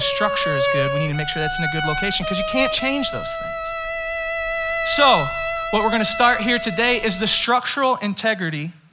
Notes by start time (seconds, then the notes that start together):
0.00 C#5
1.12 F#5
2.21 D#5
2.77 E5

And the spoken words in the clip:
structure is good. We need to make sure that's in a good location because you can't change those things. So, what we're going to start here today is the structural integrity